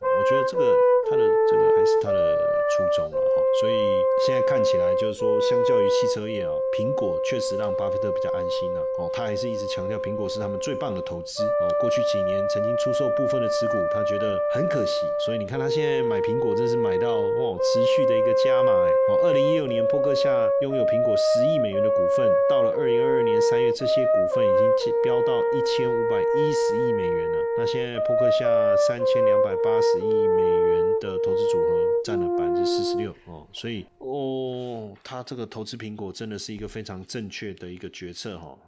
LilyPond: \new Staff \with { instrumentName = "horn" } { \time 4/4 \tempo 4 = 58 c''8 b'8 a'4 d''4 c''4~ | c''4 b'4 c''2~ | c''2. d''4~ | d''2. ais'4~ |
ais'4 c''2 cis''4 | dis''4 cis''4 ais'4 dis''8 c''8 | ais'2. dis''8 d''8 | c''8 ais'8 a'4 ais'4 f'4 | }